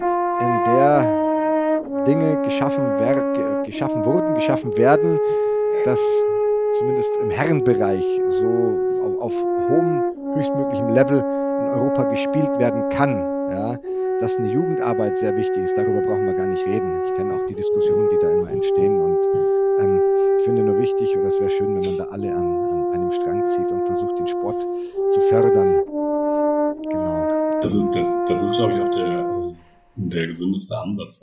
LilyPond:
\new Staff \with { instrumentName = "horn" } { \time 4/4 \tempo 4 = 65 f'4 dis'4 cis'2 | dis'4 gis'2. | fis'2 f'4 cis'4~ | cis'2. fis'4~ |
fis'2. gis'4 | g'1 | f'2. g'4 | d'4 dis'4 f'2 | }